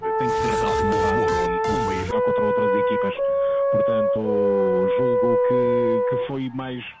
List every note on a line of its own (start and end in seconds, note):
0.00 2.08 A4
2.08 3.13 B4
3.15 4.21 C#5
4.23 6.31 B4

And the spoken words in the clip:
tem que ser a e jogar contra outras equipas. Portanto, julgo que, que foi mais